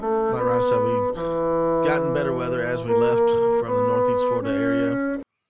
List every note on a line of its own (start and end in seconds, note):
0.00 0.36 A3
0.36 1.13 B3
1.14 2.87 E3
2.87 3.64 A#3
3.66 4.41 B3
4.41 5.17 C#4